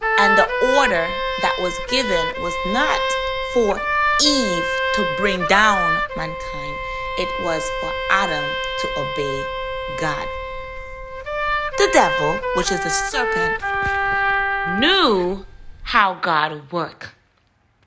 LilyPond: \new Staff \with { instrumentName = "oboe" } { \time 4/4 \tempo 4 = 128 a'4 b'4 c''2 | b'4 c''2. | d''4 c''2~ c''8 d''16 e''16 | d''4 c''2.~ |
c''1~ | c''1 | d''4 c''4. b'8 g'4 | a'4 g'2. | }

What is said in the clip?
and the order that was given was not for Eve to bring down mankind, it was for Adam to obey God. The devil, which is the serpent, knew how God worked